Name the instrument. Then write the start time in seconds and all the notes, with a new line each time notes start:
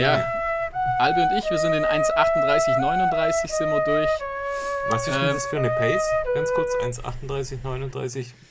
flute
0.00 E5
0.72 F#5
1.42 D#5
2.09 E5
2.79 F#5
3.11 E5
3.49 D#5
4.18 C#5
5.55 D#5
6.24 B4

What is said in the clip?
Ja. Albi und ich, wir sind in 1,38,39 sind wir durch. Was ist denn Ähm, das für eine Pace? Ganz kurz, 1,38, 39